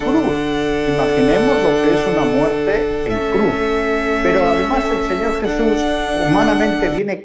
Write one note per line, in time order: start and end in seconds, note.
0.00 3.10 D3
0.00 3.10 D4
0.00 6.99 A4
0.00 3.09 F#5
3.09 5.44 A3
3.09 5.44 C#4
3.09 5.43 E5
5.44 6.99 D4
5.44 6.99 F#5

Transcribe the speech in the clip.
cruz. Imaginemos lo que es una muerte en cruz. Pero además el Señor Jesús humanamente viene